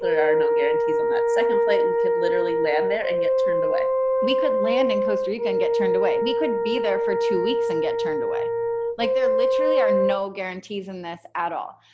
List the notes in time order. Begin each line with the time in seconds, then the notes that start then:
0.00 A#4
3.01 C5
5.37 A#4
8.99 C5